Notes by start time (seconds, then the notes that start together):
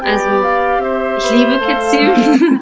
0.00 B3 G4 D5 G5
0.42 F5
0.78 C4 C5 E5
1.21 B3
1.58 A3 A4 F5